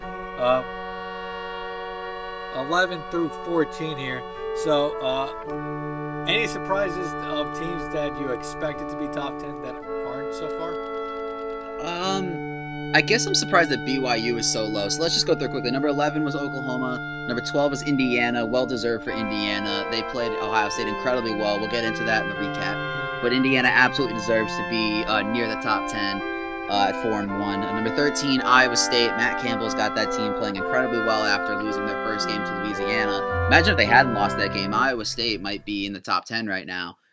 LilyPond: <<
  \new Staff \with { instrumentName = "oboe" } { \time 4/4 \tempo 4 = 55 cis''1~ | cis''4 d''2.~ | d''4 e''2 fis''4~ | fis''2 f''2~ |
f''4. g''4 a''4 g''8~ | g''8 f''4 g''8 a''4 g''4~ | g''4 f''2 e''4 | f''4 e''4 d''4 c''4 | }
  \new Staff \with { instrumentName = "oboe" } { \time 4/4 ais'2. a'4~ | a'1~ | a'1~ | a'1~ |
a'4. c''2~ c''8~ | c''1~ | c''8 b'8 a'4 g'2 | f'4 g'4. f'8 e'4 | }
  \new Staff \with { instrumentName = "trombone" } { \time 4/4 fis'1 | g'8 e'8 fis'2.~ | fis'4 cis'2 d'4~ | d'1~ |
d'4. e'4 f'4. | g'2 f'4 e'8 f'8 | g'8 e'8 f'8 e'8 d'4 c'8 b8 | c'2 b4 g4 | }
  \new Staff \with { instrumentName = "tuba" } { \time 4/4 fis1 | a4 d2. | d'4 a2 d4~ | d1~ |
d8 d'4 c'8 ais8 a8 g8 f8 | e8 d8 cis8 c8 f4 c'8 d'8 | e'8 c'8 d'8 c'8 b4 c'4 | a4 g8 f8 g8 f,8 c4 | }
>>